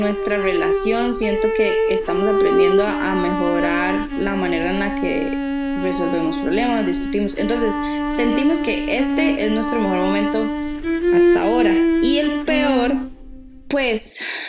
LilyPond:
\new Staff \with { instrumentName = "viola" } { \time 4/4 \tempo 4 = 147 g'2. a'4~ | a'4 g'2 d'4~ | d'2 cis'2~ | cis'1~ |
cis'2 d'2~ | d'2 cis'4 d'4~ | d'2~ d'8 e'8 f'4 | e'2 d'8 c'4. | }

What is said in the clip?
nuestra relación siento que estamos aprendiendo a, a mejorar la manera en la que resolvemos problemas, discutimos. Entonces, sentimos que este es nuestro mejor momento hasta ahora. Y el peor, pues,